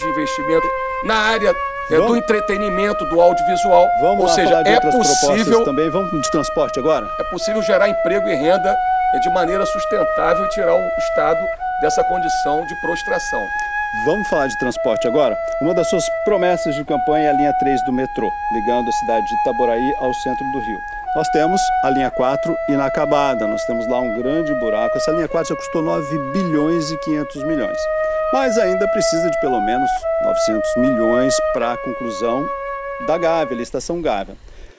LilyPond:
\new Staff \with { instrumentName = "flute" } { \time 4/4 \tempo 4 = 57 c''4 cis''4 dis''4 f''4 | fis''4 dis''2 e''4 | fis''4 dis''4 e''4 fis''4 | gis''2 e''2 |
fis''4 gis''2. | fis''4 e''2 dis''4 | cis''2 dis''4 e''4 | fis''8 e''8 dis''4 cis''2 | }